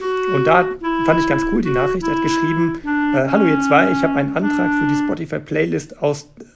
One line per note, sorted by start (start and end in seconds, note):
0.00 0.76 F#4
0.80 1.60 E4
1.61 1.98 F#4
1.98 2.78 E4
2.83 3.22 D4
3.22 4.38 C#4
4.38 5.18 D4